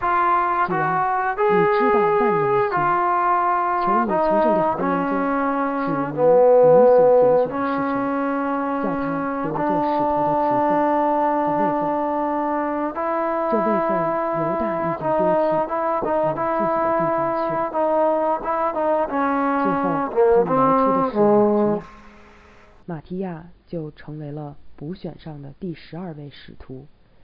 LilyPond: \new Staff \with { instrumentName = "trombone" } { \time 4/4 \tempo 4 = 88 f'4 fis'4 gis'2 | f'2 dis'4 cis'4~ | cis'4 b2 cis'4~ | cis'2 d'2~ |
d'2. e'4~ | e'2 dis'4 e'8 dis'8 | e'2 dis'4 e'8 dis'8 | cis'4. ais8 c'4 gis4 | }